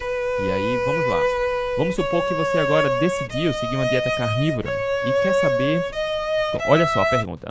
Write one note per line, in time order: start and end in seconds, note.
0.00 1.96 B4
1.97 3.29 C#5
3.29 4.61 D#5
4.65 5.92 C#5
5.92 6.58 D#5
6.59 7.25 E5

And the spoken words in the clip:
E aí, vamos lá. Vamos supor que você agora decidiu seguir uma dieta carnívora e quer saber. Olha só a pergunta.